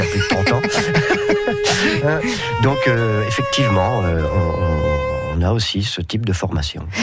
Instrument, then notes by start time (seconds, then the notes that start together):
violin
0.00 G#4
2.38 A#4
2.70 C5
2.96 C#5
4.18 C5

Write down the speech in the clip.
il a plus de 30 ans. Hein, Donc, euh, effectivement, euh, on, on a aussi ce type de formation.